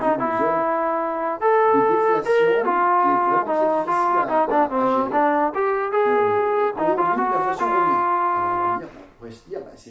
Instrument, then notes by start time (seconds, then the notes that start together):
trombone
0.00 D#4
0.19 E4
1.40 A4
2.25 A#4
2.64 F4
3.46 D#4
3.86 F4
4.28 D#4
4.50 D4
4.69 C4
5.11 D4
5.54 G4
5.92 G#4
6.78 D#4
6.97 F4
7.17 F#4
7.59 F4